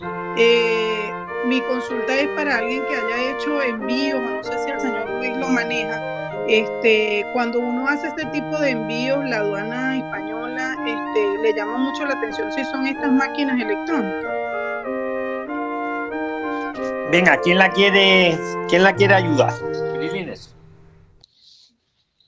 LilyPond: <<
  \new Staff \with { instrumentName = "trumpet" } { \time 4/4 \tempo 4 = 95 c''2 d''4 dis''4 | f''4 d''4 dis''4 f''4 | g''2 f''2~ | f''4 g''2.~ |
g''4 gis''8 ais''4. gis''8 g''8~ | g''8 gis''4 g''4 f''4 dis''8~ | dis''8 f''4 g''4 dis''4 d''8~ | d''8 c''4. ais'2 | }
  \new Staff \with { instrumentName = "horn" } { \time 4/4 a'2 ais'2 | c''4 ais'4 g'4 ais'4~ | ais'4. c''16 d''16 c''4 ais'4~ | ais'1~ |
ais'1~ | ais'2 dis''8 d''4 c''8~ | c''8 ais'2 c''4. | ais'4 a'4 f'4 g'4 | }
  \new Staff \with { instrumentName = "trombone" } { \time 4/4 f'2. g'4 | f'2 dis'4 d'4 | dis'1 | d'4 dis'2.~ |
dis'4 f'4 dis'8 f'4 dis'8~ | dis'8 d'4 dis'8 ais'4 gis'8 g'8~ | g'8 f'4 dis'8 f'8 g'4 f'8~ | f'4.~ f'16 dis'16 d'4 ais4 | }
  \new Staff \with { instrumentName = "tuba" } { \time 4/4 f2 ais4 a8 g8 | a4 ais4 c'4 ais8 gis8 | g8 f8 dis4 gis4 ais4~ | ais4 dis2. |
dis'4 d'2~ d'8 dis'8~ | dis'8 ais4 dis'4 ais4 c'8~ | c'8 d'4 dis'8 d'8 c'8 ais8 a8 | ais4 f4 ais,4 dis4 | }
>>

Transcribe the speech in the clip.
Eh, mi consulta es para alguien que haya hecho envíos, o no sé si el señor Luis lo maneja. Este, cuando uno hace este tipo de envíos, la aduana española este, le llama mucho la atención si son estas máquinas electrónicas. Venga, ¿quién la quiere, quién la quiere ayudar? Prilines.